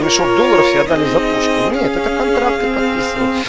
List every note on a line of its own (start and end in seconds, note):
0.00 0.86 A#3
0.00 0.84 F4
0.00 0.87 A#4
0.00 0.86 C#5
0.84 1.74 C4
0.84 1.70 D#4
0.84 3.44 G#4
0.84 1.72 D#5
1.73 2.60 C#4
1.73 2.58 C#4
1.73 3.44 F5
2.58 3.44 C4